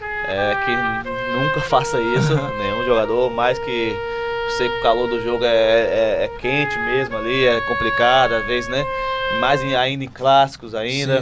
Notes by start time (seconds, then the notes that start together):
0.00 G#4
0.36 G4
1.04 C5
1.69 A#4
2.35 C5
3.02 A#4
6.42 G#4
7.10 C#5
8.76 C5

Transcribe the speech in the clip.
que n- nunca faça isso, nenhum jogador, mais que sei que o calor do jogo é, é, é quente mesmo ali, é complicado, às vezes, né? Mais em- ainda em clássicos ainda.